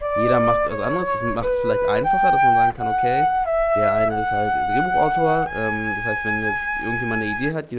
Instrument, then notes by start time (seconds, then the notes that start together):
flute
0.00 D5
0.69 C#5
1.41 B4
2.03 G5
2.77 F#5
3.45 E5
4.10 F#5
5.45 G#5